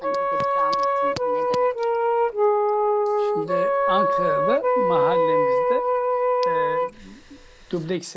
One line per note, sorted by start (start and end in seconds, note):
0.00 1.15 C#5
1.16 1.74 B4
1.74 2.31 A#4
2.32 3.46 G#4
3.46 4.60 C#5
4.60 6.91 B4